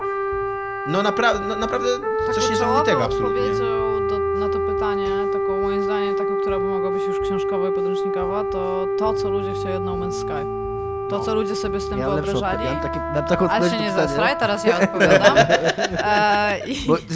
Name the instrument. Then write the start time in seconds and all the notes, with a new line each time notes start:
trombone
0.00 G4
2.02 A4
3.04 G4
12.45 E4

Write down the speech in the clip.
no, napra no naprawdę coś Taką niesamowitego absolutnie. odpowiedzią do, na to pytanie, taką moim zdaniem, taką, która by mogła być już książkowa i podręcznikowa, to to, co ludzie chcieli od No Man's Sky. To, No. co ludzie sobie z tym Ja mam, lepszą, wyobrażali. ja taką Ale się nie zesraj, teraz ja odpowiadam. E, Bo